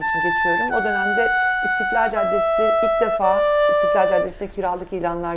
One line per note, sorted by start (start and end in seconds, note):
0.00 0.69 A5
0.69 2.12 F#5
2.13 3.20 E5
3.20 4.27 D5